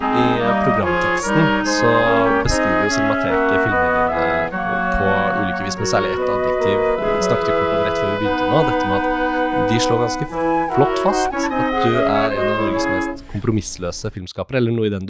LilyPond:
<<
  \new Staff \with { instrumentName = "flute" } { \time 4/4 \tempo 4 = 146 gis'4 dis''4 cis''2 | c''4 cis''4 dis''4 e''4~ | e''4 dis''4 e''4 cis''4~ | cis''2. dis''4~ |
dis''4 e''2. | fis''1~ | fis''4 gis''4 fis''8 cis''8 fis''8 gis''16 a''16 | gis''8 fis''8 e''4 dis''8 cis''4. | }
  \new Staff \with { instrumentName = "oboe" } { \time 4/4 dis'2 gis'4 ais'4 | gis'4. g'8 gis'2 | fis'2 gis'4 fis'4~ | fis'2 ais'4 b'4~ |
b'1~ | b'1~ | b'2 ais'4 c''8 cis''8 | dis''4. cis''8 c''4 gis'4 | }
  \new Staff \with { instrumentName = "clarinet" } { \time 4/4 c'4 ais4 f'4 dis'4~ | dis'4 cis'4 dis'4 cis'4~ | cis'4 b2 ais4~ | ais2 fis'2~ |
fis'4 gis'2. | dis'1~ | dis'4 e'4 fis'4. e'8 | dis'8 gis'4. fis'8 e'4. | }
  \new Staff \with { instrumentName = "bassoon" } { \time 4/4 gis4 g4 f4 g4 | gis4 ais4 c'4 cis'4 | ais4 b4 e4 fis4~ | fis2. b4 |
ais4 gis8 fis8 e2 | b1~ | b4 e4 e'4 dis'8 cis'8 | c'4 cis'4 gis4 cis4 | }
>>